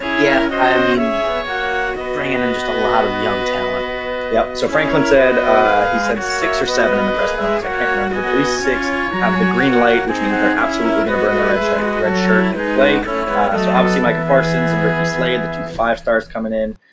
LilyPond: <<
  \new Staff \with { instrumentName = "clarinet" } { \time 4/4 \tempo 4 = 122 cis''4 dis''4 e''4 fis''4 | dis''1~ | dis''4. cis''4 dis''4 f''8~ | f''8 fis''8 e''8 dis''4. e''8 fis''8~ |
fis''8 gis''2 ais''8 gis''8 fis''8~ | fis''8 gis''8 fis''8 e''4 dis''4 e''8 | dis''8 cis''4 b'4 cis''4 dis''8~ | dis''8 e''2.~ e''8 | }
  \new Staff \with { instrumentName = "oboe" } { \time 4/4 gis'8 ais'8 c''4 cis''2 | b'1~ | b'4. gis'8 ais'8 b'4.~ | b'8 cis''4 b'2 cis''8~ |
cis''8 dis''4 cis''2~ cis''8~ | cis''8 gis'4. ais'8 b'4.~ | b'8 a'4 gis'8 fis'8 e'4 a'8~ | a'4 gis'2. | }
  \new Staff \with { instrumentName = "cello" } { \time 4/4 e'4 fis'4 gis'4 fis'4~ | fis'1~ | fis'4. e'4 fis'4 gis'8~ | gis'8 fis'2 gis'4 fis'8~ |
fis'4. f'4 fis'4.~ | fis'8 dis'4 e'4 fis'4 gis'8 | fis'4 e'8 dis'4 cis'8 b8 a8 | b1 | }
  \new Staff \with { instrumentName = "cello" } { \time 4/4 cis'2~ cis'8 b8 ais4 | b1~ | b4. cis'4 b4 ais8 | gis8 ais4 b4 ais8 gis8 ais8~ |
ais8 b4 cis'4 fis4 ais8~ | ais8 c'4 cis'4 b8 a8 gis8~ | gis8 fis4 gis4 a8 gis8 fis8~ | fis8 e2.~ e8 | }
>>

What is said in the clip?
Yeah, I mean, bringing in just a lot of young talent. Yep. So Franklin said uh, he said six or seven in the press conference. I can't remember, but at least six have the green light, which means they're absolutely going to burn their red shirt, red shirt and play. Uh, so obviously Micah Parsons and Ricky Slade, the two five stars coming in.